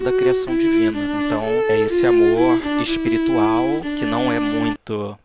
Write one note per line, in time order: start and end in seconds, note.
0.00 0.47 F#4
0.48 0.93 E4
0.93 1.41 D4
1.42 1.89 A4
1.90 2.36 F4
2.36 2.60 E4
2.62 2.86 D4
2.86 3.81 E4
3.82 4.76 D4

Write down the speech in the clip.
da criação divina. Então, é esse amor espiritual que não é muito